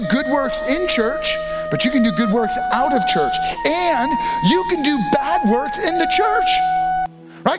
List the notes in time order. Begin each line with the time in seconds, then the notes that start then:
0.00 D#5
2.34 F#5
3.54 A#5
4.73 G#5
5.88 F#5